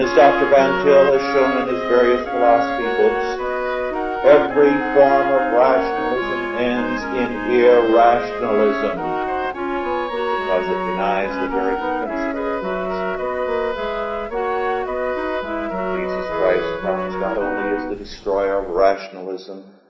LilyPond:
<<
  \new Staff \with { instrumentName = "flute" } { \time 4/4 \tempo 4 = 107 cis''4. dis''8 f''4 dis''4 | f''4 fis''4 dis''4 fis''4 | gis''8 fis''8 f''4 fis''4 gis''4~ | gis''2 dis''4 e''4 |
fis''4 gis''4 ais''2 | gis''8 fis''4 e''8 dis''8 e''4 dis''8~ | dis''8 e''4 fis''4 dis''4 e''8~ | e''8 dis''4 cis''4. b'4 | }
  \new Staff \with { instrumentName = "oboe" } { \time 4/4 gis'4 ais'8 c''8 cis''4 dis''4 | cis''2 b'4 ais'4 | gis'2 cis''2 | c''8 ais'8 c''2 cis''4 |
ais'8 c''8 cis''2. | b'8 ais'4 gis'8 b'4 ais'8 b'8~ | b'4. cis''4 b'4. | ais'8 b'2 ais'8 fis'4 | }
  \new Staff \with { instrumentName = "clarinet" } { \time 4/4 f'4 fis'4 gis'2~ | gis'4 fis'2~ fis'8 f'8 | dis'4 f'8 dis'8 cis'8 dis'8 f'4 | dis'8 cis'8 dis'4 gis'2 |
fis'4 f'4 fis'2 | cis'4 dis'8 e'8 gis'8 fis'4.~ | fis'8 gis'4 fis'2 e'8 | fis'4 gis'4 fis'8. e'16 dis'4 | }
  \new Staff \with { instrumentName = "bassoon" } { \time 4/4 cis'4 fis4 cis'4 c'4 | cis'4 ais4 b4 dis'8 cis'8 | c'4 cis'8 c'8 ais4 gis4~ | gis2. cis'4 |
dis'4 cis'8 b8 ais8 gis8 fis4 | gis8 ais8 b8 cis'4 fis4 b8 | ais8 gis4 ais4 b8 dis'8 gis8 | fis4 e4 fis4 b,4 | }
>>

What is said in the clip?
as Dr. Van Til has shown in his various philosophy books, every form of rationalism ends in irrationalism because it denies the very principle of reason. Jesus Christ comes not only as the destroyer of rationalism,